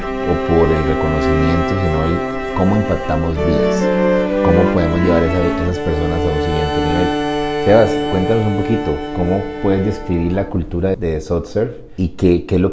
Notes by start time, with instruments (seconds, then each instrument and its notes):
0.00 viola C4, cello C4, violin G4 E5
0.97 cello C3
2.38 cello C4
3.35 cello F#3, viola A3, violin A4 D5
3.79 viola D4, violin C5
4.27 cello G3, violin G4 B4
4.54 violin F4
4.77 cello G#3, violin E4 E5
4.99 viola B3
5.22 cello A3, viola C#4, violin A4
5.71 cello D3, viola D4, violin F#5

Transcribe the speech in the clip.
o por el reconocimiento, sino el cómo impactamos vidas, cómo podemos llevar a esas personas a un siguiente nivel. Sebas, cuéntanos un poquito, ¿cómo puedes describir la cultura de SOTSERV y qué es lo